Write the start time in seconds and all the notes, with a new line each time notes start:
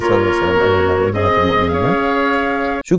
0.00 A#3 F4 A#4 C#5
0.56 F#4
1.12 C4 G#4 D#5
1.68 C#4 C#5 F5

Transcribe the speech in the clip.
sallallohu alayhi vasallam ayollari ummahatul mo'minindan shu